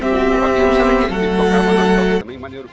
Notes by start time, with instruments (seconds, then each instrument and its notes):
0.00 viola C4, cello C4, violin G4 E5
0.55 viola B3
1.09 cello F#3, viola A3, violin A4 F#5